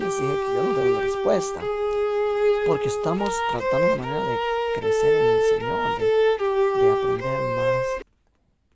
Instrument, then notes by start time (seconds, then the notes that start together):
violin
0.00 G4
1.60 G#4
3.18 A#4
3.58 C5
4.02 A#4
4.81 A4
5.60 A#4
5.99 A4
6.39 G4
7.20 C5